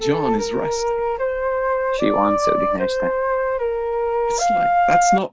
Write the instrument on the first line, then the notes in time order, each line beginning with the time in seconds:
flute
0.00 A4
0.38 A#4
1.18 C5
1.98 D5
2.79 C5
3.59 A#4
4.38 F5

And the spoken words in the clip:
John is resting. Și Ioan se odihnește. It's like, that's not